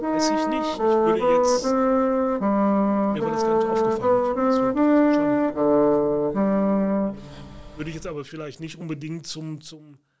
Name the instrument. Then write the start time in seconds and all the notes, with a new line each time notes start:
bassoon
0.00 D#4
0.77 A3
1.18 B3
1.62 C4
2.39 G3
3.19 A3
4.00 B3
4.34 C4
4.73 D4
5.54 D3
6.33 G3